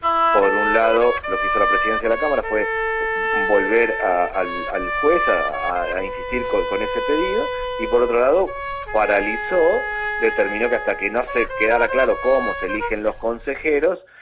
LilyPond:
\new Staff \with { instrumentName = "oboe" } { \time 4/4 \tempo 4 = 149 e'4 a'4 b'8 cis''8 d''4~ | d''4 cis''4 a'2~ | a'2~ a'8. cis''4 d''16~ | d''4.~ d''16 cis''8 c''8 b'4~ b'16~ |
b'1~ | b'4 cis''4 gis'2~ | gis'1 | cis''8 c''8 ais'8 c''8 cis''4. c''16 ais'16 | }